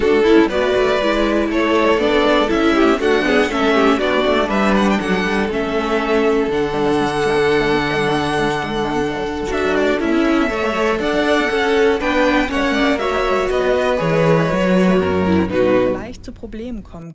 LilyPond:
<<
  \new Staff \with { instrumentName = "violin" } { \time 4/4 \tempo 4 = 120 a'4 d''2 cis''4 | d''4 e''4 fis''4 e''4 | d''4 e''8 fis''16 g''16 fis''4 e''4~ | e''4 fis''2.~ |
fis''2. e''8 d''8 | e''2 fis''2 | g''4 fis''4 e''4 dis''4 | cis''2. b'4 | }
  \new Staff \with { instrumentName = "violin" } { \time 4/4 fis'8 e'8 b'2 a'4~ | a'4. g'8 fis'8 gis'8 a'8 g'8 | fis'4 b'4 a'2~ | a'1~ |
a'1~ | a'4 cis''4 d''4 a'4 | b'4 cis''8 d''8 cis''4 b'4~ | b'2 ais'4 fis'4 | }
  \new Staff \with { instrumentName = "viola" } { \time 4/4 d'8 e'8 fis'4 e'2 | d'4 e'4 a8 b8 cis'4 | d'2. cis'4~ | cis'4 d'2.~ |
d'2. fis'4 | e'4 a'2. | d'4 cis'4 fis'2 | gis'4 fis'4. e'8 dis'4 | }
  \new Staff \with { instrumentName = "cello" } { \time 4/4 d'8 cis'8 b8 a8 gis4 a4 | b4 cis'4 d'4 a4 | b8 a8 g4 fis8 g8 a4~ | a4 d2.~ |
d2. d'4 | cis'4 a4 d'4 cis'4 | b4 ais2 b4 | e4 fis4 fis,4 b,4 | }
>>